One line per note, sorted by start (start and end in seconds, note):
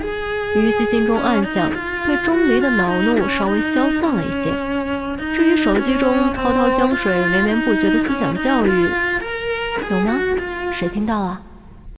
0.00 1.15 G#4
1.15 1.43 C#4
1.43 1.72 D#4
1.74 2.32 F4
2.32 2.60 F#4
2.60 2.87 F4
2.87 3.16 D#4
3.20 3.46 C#4
3.46 4.03 D#4
4.03 5.18 C#4
5.18 5.76 D#4
5.78 6.35 C#4
6.35 6.90 C4
6.90 7.48 F4
7.48 8.06 D#4
8.07 8.35 C#4
8.35 8.64 D#4
8.67 9.20 F4
9.20 9.78 A#4
9.82 10.08 G#4
10.08 10.36 F#4
10.38 10.96 F4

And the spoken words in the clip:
于西心中暗想，对钟离的恼怒稍微消散了一些。至于手机中滔滔江水、连绵不绝的思想教育，有吗？谁听到了？